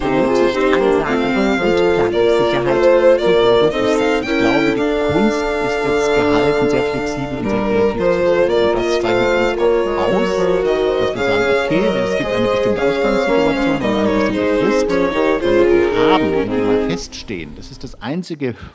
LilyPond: <<
  \new Staff \with { instrumentName = "violin" } { \time 4/4 \tempo 4 = 113 c''2 f''2 | d''4 c''4 d''4 dis''8 f''8 | g''4 f''2.~ | f''2 ais'4 c''4 |
d''8 dis''8 f''4 cis''2 | dis''4 f''4 dis''2 | f''2 dis''8 cis''8 c''4 | cis''4 c''8 ais'4. gis'4 | }
  \new Staff \with { instrumentName = "horn" } { \time 4/4 g'8 gis'8 g'4 f'8 g'8 a'4 | ais'4 c''4 ais'4 a'4 | ais'8 a'2.~ a'8~ | a'2 g'16 ais'4~ ais'16 a'8 |
ais'4 c''4 ais'2~ | ais'8 c''8 cis''2 c''4 | cis''4. c''8 ais'4 gis'4~ | gis'8 g'8 gis'4. g'8 dis'4 | }
  \new Staff \with { instrumentName = "viola" } { \time 4/4 dis'8 f'8 dis'8 d'8 c'4 f'4~ | f'2. dis'4 | e'4 d'2.~ | d'2. f'4~ |
f'2. fis'4~ | fis'4 gis'4 ais'4 gis'4~ | gis'4 cis'4 dis'2 | cis'8 dis'8 f'4 dis'8. cis'16 c'4 | }
  \new Staff \with { instrumentName = "bassoon" } { \time 4/4 c4 c'8 ais8 a8 g8 f4 | ais4 a4 ais4 c'4 | cis'4 d'2 d4~ | d2 g4 f4 |
ais4 a4 ais8 gis8 fis8 f8 | dis4 cis4 fis4 gis4 | cis'8 c'8 ais8 gis8 g4 gis8 c'8 | f8 dis8 cis4 dis4 gis,4 | }
>>